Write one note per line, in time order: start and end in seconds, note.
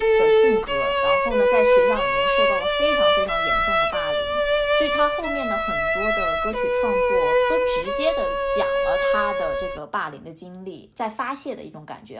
0.00 0.63 A4
0.67 1.30 C#5
1.30 1.95 B4
1.95 2.60 C#5
2.60 3.25 D5
3.28 3.92 E5
3.92 5.22 D5
5.24 6.53 E5
6.53 7.83 B4
7.84 9.78 C#5